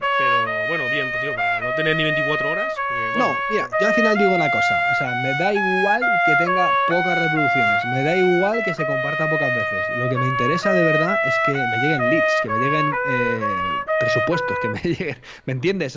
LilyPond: \new Staff \with { instrumentName = "trumpet" } { \time 4/4 \tempo 4 = 130 cis''4 dis''2 f''8 dis''8~ | dis''2 cis''2 | dis''4 f''2 fis''4 | gis''4 f''4 cis''4 fis''4 |
f''4 fis''4. e''8 dis''4~ | dis''2 cis''4 dis''4 | e''4 fis''4 dis''4 cis''4 | b'4 cis''4 dis''4 b'4 | }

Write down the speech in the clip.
Pero bueno, bien, pues, tío, para no tener ni 24 horas. Porque, no, mira, yo al final digo una cosa. O sea, me da igual que tenga pocas reproducciones. Me da igual que se comparta pocas veces. Lo que me interesa de verdad es que me lleguen leads, que me lleguen eh, presupuestos, que me lleguen. ¿Me entiendes?